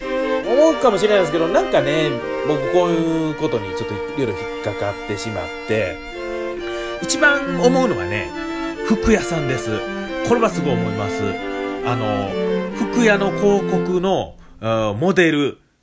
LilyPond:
<<
  \new Staff \with { instrumentName = "violin" } { \time 4/4 \tempo 4 = 137 c''4 d''4 f''4 dis''4 | d''4 c''4. ais'4.~ | ais'2 f''2~ | f''2. g''4~ |
g''4 a''2.~ | a''4 f''4 g''2 | f''2. e''4 | d''8 c''8 ais'4 c''8. ais'16 a'4 | }
  \new Staff \with { instrumentName = "violin" } { \time 4/4 g'8 a'8 ais'4 d''4. c''8~ | c''8 ais'4. a'4 ais'4~ | ais'1~ | ais'2 c''4 d''4 |
c''2. e''4 | a'4 d''2 c''8 g'8 | a'2 g'2 | a'4 g'2 f'4 | }
  \new Staff \with { instrumentName = "viola" } { \time 4/4 dis'4 f'8 g'8 gis'4 g'4 | f'4 g'4 f'8. dis'16 d'4~ | d'1~ | d'2 f'2 |
e'4 f'2 e'4 | f'2. e'4 | c'2 d'4 c'4 | a4 d'4 c'2 | }
  \new Staff \with { instrumentName = "cello" } { \time 4/4 c'4 ais4 b4 c'4 | d'4 dis'8 c'8 f'8 f8 ais4~ | ais1~ | ais2 a4 ais4 |
c'4 f4 f'8 e'8 d'8 cis'8 | d'8 c'8 ais8 a8 ais8 g8 c'4 | f4 a4 b4 c'4 | fis4 g8 f8 e4 f4 | }
>>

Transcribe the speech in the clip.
思うかもしれないですけど、なんかね、僕こういうことにちょっといろいろ引っかかってしまって、一番思うのはね、服屋さんです。これはすごい思います。あの、服屋の広告のモデル、